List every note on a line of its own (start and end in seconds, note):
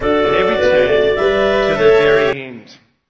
0.00 0.29 D4
0.00 1.18 F#4
0.00 0.58 A4
0.00 1.15 D5
0.30 0.59 C#4
0.58 0.86 B3
0.58 0.87 B4
0.86 1.16 A3
0.86 1.77 D5
1.15 1.78 G3
1.15 1.75 B4
1.15 2.33 E5
1.75 2.33 A3
1.75 2.05 A4
1.75 2.33 C#5
2.06 2.33 G4